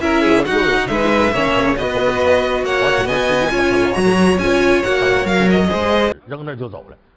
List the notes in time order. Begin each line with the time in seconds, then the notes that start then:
0.00 C#4 E4 A#4 E5
0.21 G#4
0.45 D#4 F#4 F#5
0.87 G#3 B4 E5
1.31 A#3 C#4 C#5
1.76 B3 F#4 B4 D#5
2.63 A#3 C#5 F#5
3.04 B3 D#5 G#5
3.50 C#4 F4 C#5
3.93 F#3 F#4 A#5
4.38 C#4 F4 G#5
4.83 A#3 F#4 F#5
5.24 F#3 A#4 F5
5.50 D#5
5.67 G#4 C5
5.73 G#3